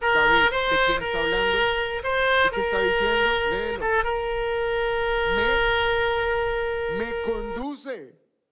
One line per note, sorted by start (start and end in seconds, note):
0.01 0.51 A#4
0.51 1.00 C5
1.00 2.02 A#4
2.03 2.51 C5
2.51 3.78 A#4
3.80 4.04 A4
4.04 7.60 A#4